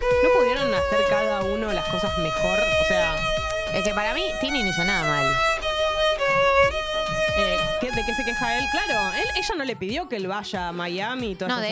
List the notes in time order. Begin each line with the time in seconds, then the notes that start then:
0.01 B4
0.56 C#5
1.68 D#5
4.48 F#5
5.02 E5
5.62 D#5
6.18 C#5
6.70 D#5
7.88 G#5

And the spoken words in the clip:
¿No pudieron hacer cada uno las cosas mejor? O sea. Es que para mí, Tini no hizo nada mal. Eh, ¿qué- ¿De qué se queja él? Claro, él, ella no le pidió que él vaya a Miami y todas No, de